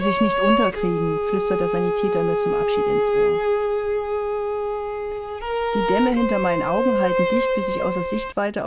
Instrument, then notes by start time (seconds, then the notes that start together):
violin
0.00 C#5
0.74 G#4
5.40 A#4
6.15 C5